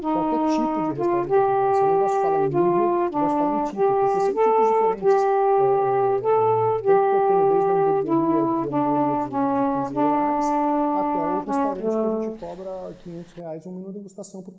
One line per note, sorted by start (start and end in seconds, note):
0.00 0.93 D#4
0.95 1.26 F4
1.26 2.49 G4
2.49 3.10 F4
3.10 3.71 D4
3.74 4.33 G4
4.33 4.95 A4
5.00 6.20 G4
6.20 6.81 A4
6.81 8.04 G4
8.04 8.65 E4
8.68 9.28 D4
9.28 9.90 C#4
9.91 11.44 D4
11.44 11.75 C#4
11.76 12.37 A3